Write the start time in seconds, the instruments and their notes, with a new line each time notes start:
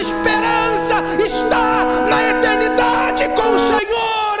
0.00 bassoon G#3, clarinet E4, oboe B4, flute G#5
0.44 bassoon E3
1.28 bassoon B3, clarinet D#4, flute F#5
3.41 bassoon A#3, clarinet C#4, oboe C#5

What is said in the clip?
esperança está na eternidade com o Senhor.